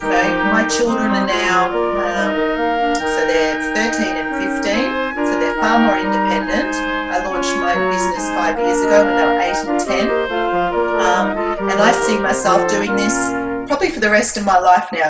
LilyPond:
<<
  \new Staff \with { instrumentName = "flute" } { \time 4/4 \tempo 4 = 140 ais'2 c''2 | d''4 dis''4 f''4 g''4~ | g''2. gis''4~ | gis''4 g''4 ais''4 gis''4~ |
gis''2 ais''4 gis''4 | f''8 dis''8 f''4 g''8 f''8 dis''4 | f''4 d''4 dis''4 d''4 | c''2 ais'2 | }
  \new Staff \with { instrumentName = "oboe" } { \time 4/4 g'2 dis'4 gis'4 | ais'1~ | ais'2. c''4 | ais'2. c''4~ |
c''4 cis''2 c''4 | ais'2. c''4~ | c''4 ais'4. a'8 ais'4~ | ais'4 a'4 f'2 | }
  \new Staff \with { instrumentName = "clarinet" } { \time 4/4 dis'2 c'4 f'4~ | f'4 dis'4. d'8 dis'4~ | dis'1 | f'4 dis'2.~ |
dis'4 f'4 fis'8 f'8 dis'4 | d'2 dis'8 f'8 g'4 | f'2 dis'8 f'8 g'4~ | g'4 f'8 dis'8 cis'2 | }
  \new Staff \with { instrumentName = "bassoon" } { \time 4/4 dis8 f8 g8 dis8 gis8 g8 gis8 f8 | ais8 gis8 g8 dis8 ais4 dis4~ | dis4 dis'4 cis'4 c'4 | d'4 dis'4 g4 gis4~ |
gis4 cis'4 fis4 gis4 | ais2 dis'8 d'8 c'8 ais8 | a8 f8 ais8 a8 g8 gis8 g8 f8 | dis8 c8 f4 ais,2 | }
>>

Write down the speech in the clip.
you know, my children are now, um, so they're 13 and 15, so they're far more independent. I launched my business five years ago when they were eight and 10. Um, and I see myself doing this probably for the rest of my life now.